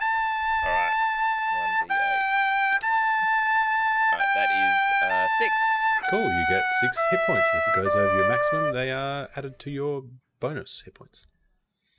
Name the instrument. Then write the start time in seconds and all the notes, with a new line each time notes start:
trumpet
0.00 A5
1.88 G5
2.82 A5
4.18 G5
5.09 A5
6.02 F#5
6.95 E5
7.84 D5